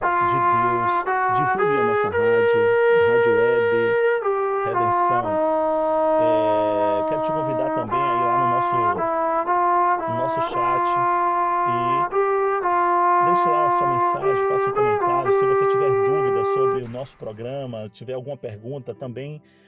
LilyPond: \new Staff \with { instrumentName = "trombone" } { \time 4/4 \tempo 4 = 114 f'2 fis'4 gis'4 | ais'1 | g'4 f'4 dis'2~ | dis'2. f'4~ |
f'4 e'4 f'4 e'4 | f'2. g'4 | f'2. g'4 | gis'8 f'8 g'2. | }